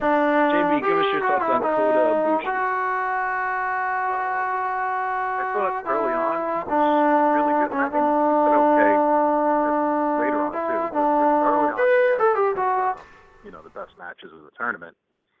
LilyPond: \new Staff \with { instrumentName = "trombone" } { \time 4/4 \tempo 4 = 148 d'2 g'4 fis'8 e'8 | dis'2 fis'2~ | fis'1~ | fis'2~ fis'8 e'4.~ |
e'8 d'2~ d'8 cis'8 d'8~ | d'1~ | d'2 e'4 d'4~ | d'4 b'4 a'8 g'8 fis'4 | }